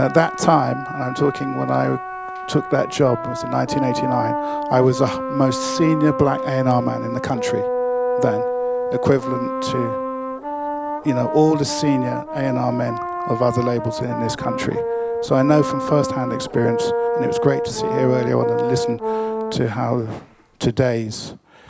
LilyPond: \new Staff \with { instrumentName = "trombone" } { \time 4/4 \tempo 4 = 98 fis'1~ | fis'4 e'4 d'2 | c'1 | b2. c'4~ |
c'4 d'4 dis'4 d'4 | dis'4 f'4. dis'8 d'8 c'8 | ais4 c'2 ais4~ | ais4 a4 ais4 a4 | }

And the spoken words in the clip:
at that time, and I'm talking when I took that job, it was in 1989, I was the most senior black A&R man in the country then, equivalent to, you know, all the senior A&R men of other labels in this country. So I know from first-hand experience, and it was great to sit here earlier on and listen to how today's